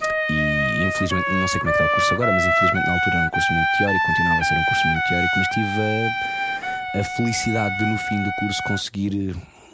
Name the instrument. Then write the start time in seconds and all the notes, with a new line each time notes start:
trumpet
0.01 D#5
1.09 C#5
1.65 D5
2.20 E5
2.74 F#5
3.33 G5
3.87 A5
4.40 G5
4.95 F#5
5.49 G5
6.62 F#5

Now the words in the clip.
e infelizmente, não sei como é que está o curso agora, mas infelizmente na altura era um curso muito teórico, continuava a ser um curso muito teórico, mas tive a, a felicidade de no fim do curso conseguir